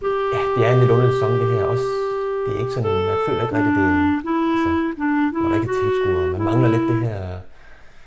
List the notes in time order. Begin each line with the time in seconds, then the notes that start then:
0.01 G4
2.82 A4
3.51 D4
4.23 E4
4.96 D4
5.31 E4
5.65 F#4
6.35 E4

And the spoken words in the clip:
ja, det er en lidt underlig sæson, det her. Også, det er ikke sådan, man føler ikke rigtigt, det er en, altså, når der ikke er tilskuere. Man mangler lidt det her,